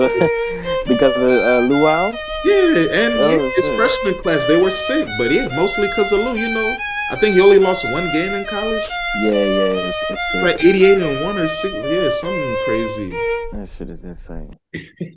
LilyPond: \new Staff \with { instrumentName = "violin" } { \time 4/4 \tempo 4 = 142 ais'4. c''8 d''4 g''4 | f''4 dis''2 d''4 | c''2 d''4 dis''4 | fis''4 f''2 g''4 |
gis''4 g''4 f''2 | dis''4 f''4 d''4 dis''4 | f''4 g''8 f''8 dis''2 | d''4 c''2 ais'4 | }